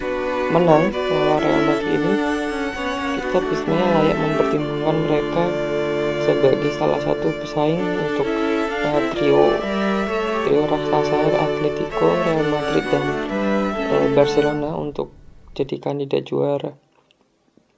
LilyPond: <<
  \new Staff \with { instrumentName = "violin" } { \time 4/4 \tempo 4 = 131 b'4. cis''8 d''4 e''4 | fis''1 | e''2 d''2~ | d''1~ |
d''2 e''4 f''8 e''8 | d''4 e''2 d''4~ | d''2 e''4 fis''4~ | fis''4 e''2 fis''4 | }
  \new Staff \with { instrumentName = "violin" } { \time 4/4 fis'2 b'4 a'4~ | a'2 cis''4 fis'4 | b'4 a'8 g'8 f'2~ | f'1~ |
f'4 a'2. | d''2 cis''4 a'4~ | a'2 cis''4 d''4 | fis'4 b'4 a'2 | }
  \new Staff \with { instrumentName = "viola" } { \time 4/4 d'4. e'8 fis'4 e'4 | d'2 cis'4 d'4~ | d'4 cis'4 a2~ | a1~ |
a4 d'4 e'4 d'8 e'8 | f'4 ais'4 a'8 g'8 fis'4~ | fis'2 a'2 | d'2 cis'4 a4 | }
  \new Staff \with { instrumentName = "cello" } { \time 4/4 b2. cis'4 | d'4. cis'8 b8 ais8 b8 a8 | g4 a4 d2~ | d1~ |
d4 d'4 cis'4 d'8 c'8 | ais8 a8 g4 a4 d4~ | d2 a4 d'8 cis'8 | b8 a8 g4 a4 d4 | }
>>